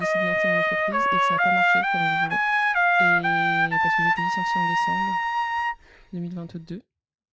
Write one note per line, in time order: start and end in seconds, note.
0.00 0.92 D#5
0.92 1.38 C#5
1.38 1.82 F5
1.82 2.28 G5
2.29 2.74 G#5
2.74 3.20 F5
3.23 3.69 G5
3.70 4.16 A5
4.16 5.77 A#5